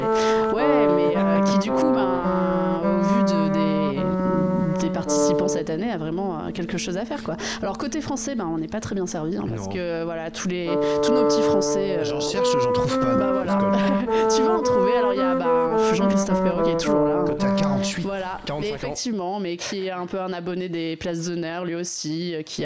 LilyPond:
\new Staff \with { instrumentName = "bassoon" } { \time 4/4 \tempo 4 = 107 a4 d4 g4 c4 | fis4 g2 fis4~ | fis4 d4 a2~ | a1~ |
a2. d4~ | d2 b4 c'4 | g4 a4 b4 c'8 b8 | a8 g8 fis8 e8 d4 g4 | }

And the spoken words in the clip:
les- Ouais, mais euh, qui du coup, ben, au vu de, des, des participants cette année, a vraiment euh, quelque chose à faire. Quoi. Alors côté français, ben, on n'est pas très bien servi hein, parce que voilà, tous, les, tous nos petits Français. euh, J'en cherche, j'en trouve pas. dans bah le voilà, tu vas en trouver. Alors il y a ben, Jean-Christophe Perrault qui est toujours là. hein. Cote à 48. Voilà, 45 mais ans. effectivement, mais qui est un peu un abonné des places d'honneur lui aussi, euh, qui